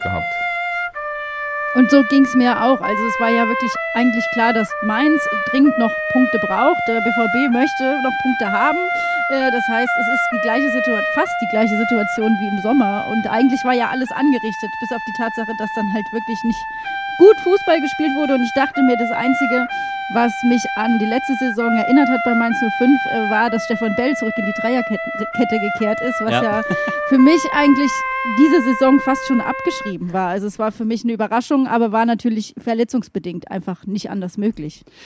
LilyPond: \new Staff \with { instrumentName = "trumpet" } { \time 4/4 \tempo 4 = 64 f''4 d''2 c''4 | e''4 d''4 dis''4 f''4 | g''4 f''4 g''8 f''8 dis''4 | f''4 g''2 a''4~ |
a''2 g''2 | f''4 g''2 f''4 | g''4 e''2 f''8 e''8 | d''4 c''2. | }